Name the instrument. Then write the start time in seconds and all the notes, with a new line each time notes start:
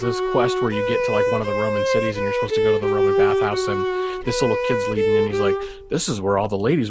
violin
0.00 F#4
0.70 B4
1.42 C5
2.13 B4
2.49 A4
2.82 G4
3.51 F#4
4.25 B4
4.94 A4
5.31 G4